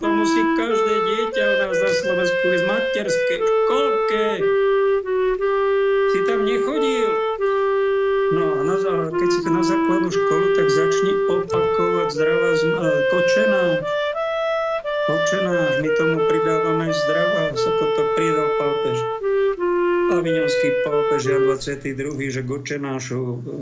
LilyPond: \new Staff \with { instrumentName = "clarinet" } { \time 4/4 \tempo 4 = 89 e'4 a'4 c''8 b'8 c''4~ | c''8 b'8 a'4. g'4 fis'8 | g'2 a'4 g'4~ | g'4. f'8 e'4 g'4~ |
g'4 a'4 ais'4 c''4~ | c''8 d''8 e''4 d''4 c''8 ais'8 | a'4 d''4 a'2~ | a'8 g'8 f'4 b'4 a'8 g'8 | }